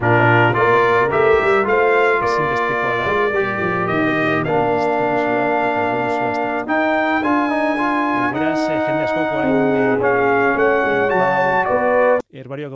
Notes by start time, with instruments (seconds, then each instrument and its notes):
0.00 tuba A#2, trombone D4, horn F4, trumpet A#4
0.53 tuba A#3, trombone F4, horn A#4, trumpet D5
1.10 tuba A3, trombone G4, trumpet E5
1.40 tuba G3
1.64 tuba A3, trombone F4, horn C5, trumpet F5
2.20 tuba A#3, horn A#4, trumpet D5
3.05 tuba G#3
3.31 tuba G3, trombone G4
3.60 tuba F3
3.87 tuba D#3, trumpet D#5
4.44 tuba A#3, trombone D4, trumpet F5
6.66 tuba D#4, trombone D#4, trumpet G5
7.21 tuba D4, trombone F4, trumpet G#5
7.49 trombone D#4
7.77 trombone F4
8.32 trombone D#4, tuba D#4, trumpet F#5
9.42 tuba C4, horn G#4
9.98 tuba C#4, trombone C#4, trumpet F5
10.55 tuba A3, horn C#5, trumpet F#5
10.84 tuba G#3
11.08 tuba F#3, trombone F#4, trumpet A5
11.64 tuba B3, horn B4, trumpet D5